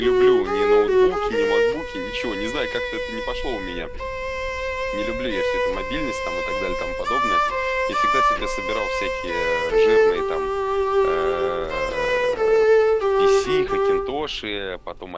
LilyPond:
\new Staff \with { instrumentName = "viola" } { \time 4/4 \tempo 4 = 136 fis'4 gis'4 fis'8 gis'8 ais'4 | b'1~ | b'4 c''2. | b'4 c''2. |
d''4 c''4 d''4 c''4~ | c''4 b'4 a'4 g'4~ | g'2~ g'8 c''8 b'4 | a'4. g'4 fis'8 g'4 | }